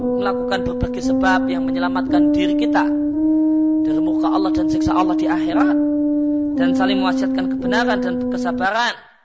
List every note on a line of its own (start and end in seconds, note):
0.00 1.01 B3
1.01 2.07 C4
2.08 3.12 D4
3.12 5.49 D#4
5.50 6.55 D4
6.55 7.60 C4
7.62 8.66 B3